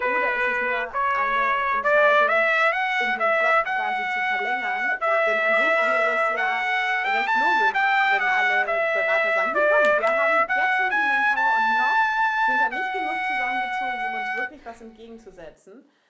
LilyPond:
\new Staff \with { instrumentName = "trumpet" } { \time 4/4 \tempo 4 = 132 b'2 cis''2 | d''4 e''4 fis''4 e''4 | fis''2. e''4~ | e''2 fis''4. g''8 |
a''4 g''4 fis''4 e''4~ | e''4 d''4 e''4 fis''4 | gis''4 a''2. | fis''1 | }